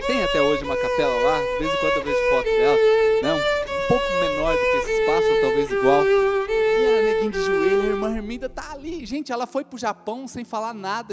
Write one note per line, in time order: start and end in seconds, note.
0.00 0.61 C#5
0.63 1.62 B4
1.62 2.02 C#5
2.06 2.44 B4
2.44 3.23 A4
3.23 3.63 D5
3.66 4.44 C#5
4.44 4.85 B4
4.86 5.67 A4
5.69 6.48 G4
6.48 7.29 A4
7.32 8.13 G4